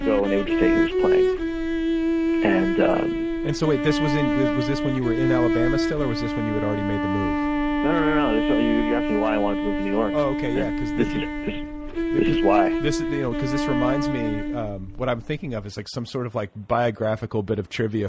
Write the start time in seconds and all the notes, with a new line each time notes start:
0.00 C#4
0.23 D4
0.47 E4
0.90 F#4
1.38 E4
3.61 D4
5.03 E4
5.98 D4
11.94 E4
13.29 D4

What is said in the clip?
go and they would just say who was playing. And um and so wait this was in was this when you were in Alabama still or was this when you had already made the move? No no no no this you you asked me why I wanted to move to New York. Oh okay yeah because this, this, is, this this is why. This is you know because this reminds me. Um, what I'm thinking of is like some sort of like biographical bit of trivia